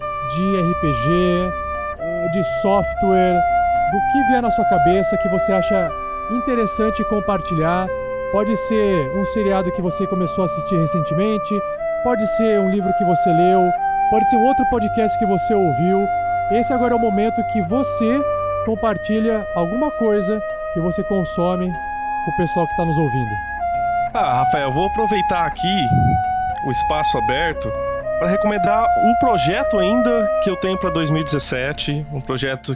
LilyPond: \new Staff \with { instrumentName = "flute" } { \time 4/4 \tempo 4 = 61 d''2 e''4 f''4 | g''8 f''8 e''4 d''2 | c''2 d''2 | e''4 f''4 g''4 f''4~ |
f''2 d''4 dis''4~ | dis''2 gis''2 | f''8 fis''8 gis''4 fis''4 gis''4 | cis''8 dis''8 f''4 dis''4 cis''4 | }